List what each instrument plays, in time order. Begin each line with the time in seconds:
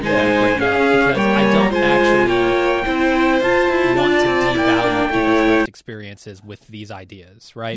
0.00 cello G#3, viola D#4, violin C5, trumpet G#5
0.54 viola C#4, violin G#4, trumpet F5
0.61 cello C#4
1.14 cello G3, viola A#3, violin C#5, trumpet G5
1.42 trumpet G#5
1.58 trumpet A#5
1.69 cello G#3, viola F4, violin C5, trumpet G#5
2.26 cello A#3, violin C#5, trumpet G5
2.84 cello C4, viola E4, violin C5
3.40 cello F4, viola F4, trumpet A5
3.69 cello E4
3.96 cello D4, violin D5
4.26 cello C4
4.53 cello A#3, viola E4, trumpet G5
4.83 viola D4
5.09 cello A3, viola E4, violin C#5